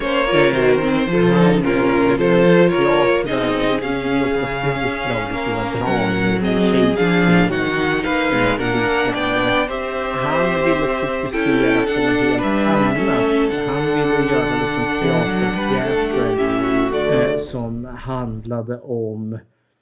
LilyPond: <<
  \new Staff \with { instrumentName = "violin" } { \time 4/4 \tempo 4 = 110 cis''4 c''2 ais'4 | c''4 cis''4 dis''4 f''4~ | f''2~ f''8. fis''4 dis''16~ | dis''8. f''4 fis''4 f''4 fis''16~ |
fis''8. g''4 e''2~ e''16~ | e''8. g''4 fis''4 e''4~ e''16~ | e''8. fis''2.~ fis''16~ | fis''2 e''4 d''4 | }
  \new Staff \with { instrumentName = "violin" } { \time 4/4 c''8 ais'4. a'4 f'4 | a'4 ais'4 gis'2~ | gis'4.~ gis'16 ais'2 gis'16~ | gis'4.~ gis'16 fis'4 b'4 ais'16~ |
ais'8. d''4 c''2~ c''16~ | c''8. a'2 b'4 a'16~ | a'1~ | a'8 b'8 a'8 g'4 fis'4. | }
  \new Staff \with { instrumentName = "viola" } { \time 4/4 cis'8 f'8 fis'8 c'8 f'8 dis'8 cis'4 | f'2 dis'4 cis'4~ | cis'2.~ cis'8. c'16~ | c'8. d'4 dis'2 d'16~ |
d'4.~ d'16 g'2~ g'16~ | g'8. e'4 d'2 cis'16~ | cis'8. d'2.~ d'16~ | d'2 cis'4 a4 | }
  \new Staff \with { instrumentName = "cello" } { \time 4/4 ais4 dis4 f4 ais,4 | f4 ais4 c'4 cis'4 | cis8. cis'4 ais4 fis4~ fis16~ | fis8. f4 dis4 ais8 gis8 ais16~ |
ais8. b4 c'2~ c'16~ | c'8. cis'4 d'4 g4 a16~ | a8. d2~ d8. e8 | fis8 g8 a4 a,4 d4 | }
>>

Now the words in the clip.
Eh, han, eh, jag menar teatrar, det, det, det, är oftast opera och det är stora dramor, det är Shakespeare eh, och liknande. Han ville fokusera på något helt annat. Han ville göra liksom teaterpjäser eh, som handlade om eh,